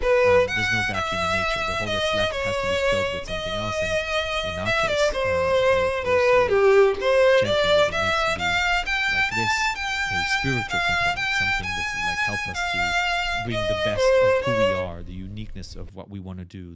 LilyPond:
\new Staff \with { instrumentName = "violin" } { \time 4/4 \tempo 4 = 129 b'4 fis''4 e''2 | dis''4 cis''2 dis''4~ | dis''2 e''8 d''8 c''4~ | c''4 b'4 g'4 c''4 |
d''4 e''4 f''4 g''4 | a''4 g''2 f''4 | g''4 gis''2 f''4~ | f''4 dis''4 c''4 cis''4 | }